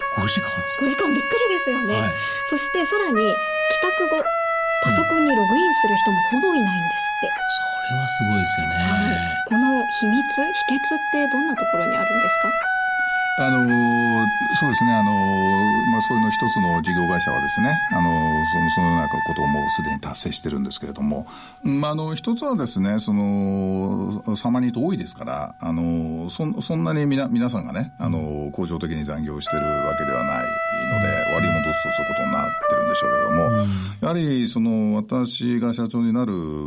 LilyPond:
\new Staff \with { instrumentName = "trumpet" } { \time 4/4 \tempo 4 = 57 cis''2. dis''4 | e''4 a''4 gis''4 fis''4~ | fis''4 gis''2 e''4 | fis''4 gis''4 a''2 |
gis''4 a''2 fis''4~ | fis''1~ | fis''1 | e''2. d''4 | }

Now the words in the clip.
5時間ですか？5時間びっくりですよね、はい。そしてさらに帰宅後パソコンにログインする人もほぼいないんですって、それはすごいですよね。はい。この秘密、秘訣ってどんなところにあるんですか？あのーそうですね、あのーまあ、そういうの一つの事業会社はですね、あのーその、そのようなことをもうすでに達成してるんですけれども、まあ、あの、一つはですね、その、サマニーと多いですから、あのーそん、そんなにみな、皆さんがね、あのー向上的に残業してるわけではないので、割り戻すとそういうことになってるんでしょうけれども、やはり、その、私が社長になる